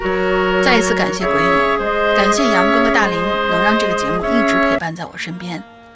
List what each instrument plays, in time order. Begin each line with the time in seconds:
0.00 bassoon F#3, clarinet F#4, oboe A#4, flute C#5
1.19 bassoon C#3, clarinet G#4, oboe C#5, flute E5
1.78 bassoon G#3, oboe C5, flute D#5
2.36 bassoon C#4, oboe C#5, flute E5
2.99 bassoon G#3, oboe C5, flute D#5
4.20 bassoon C#4, oboe C#5, flute E5